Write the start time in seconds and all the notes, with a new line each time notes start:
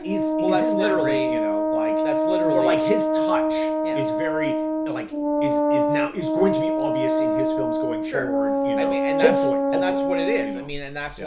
0.00 D#4
5.11 D4
6.13 D#4
8.16 C#4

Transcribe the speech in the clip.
he's Well, he's that's literally- you know like That's literally like his touch Yeah. is very like is is now is going to be obvious in his films going Sure. forward. You know, I mean, and that's hopefully, and that's what it is. you know. I mean, and that's Yeah.